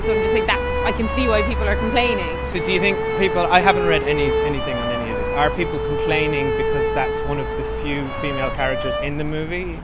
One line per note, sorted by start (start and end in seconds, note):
0.02 0.48 A4
0.48 0.98 B4
1.01 1.51 C#5
1.51 2.52 B4
2.54 3.55 A4
3.57 4.04 G#4
4.04 4.54 A4
4.55 5.06 D5
5.07 5.57 B4
5.57 8.06 A4
8.06 8.56 C#5
8.57 9.08 D5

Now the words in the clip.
So I'm just like, that's I can see why people are complaining. So do you think people? I haven't read any anything on any of this. Are people complaining because that's one of the few female characters in the movie?